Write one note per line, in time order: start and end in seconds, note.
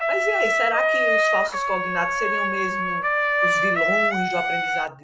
0.00 0.73 E5
0.73 1.48 D#5
1.53 3.02 C#5
3.02 3.75 D5
3.75 4.11 E5
4.11 4.86 F#5